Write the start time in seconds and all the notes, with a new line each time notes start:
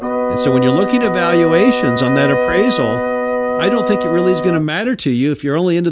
0.00 B3 F#4 B4 D#5